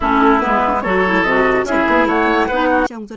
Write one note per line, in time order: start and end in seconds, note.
0.00 0.43 A3
0.00 0.40 C#4
0.00 0.82 E4
0.00 0.39 A4
0.39 0.85 G#3
0.39 0.82 B3
0.39 0.81 B4
0.81 1.24 F#3
0.81 1.05 F#4
0.81 1.65 A4
0.81 1.22 C#5
1.06 1.26 E4
1.23 1.63 C3
1.23 1.67 F#4
1.23 1.64 D#5
1.63 1.84 C#4
1.63 2.50 E4
1.63 2.08 G#4
1.63 2.08 E5
1.87 2.06 B3
2.06 2.48 A3
2.06 2.47 C#5
2.06 2.87 F#5
2.47 2.87 B3
2.47 2.87 D#4
2.47 2.68 B4
2.71 2.87 F#4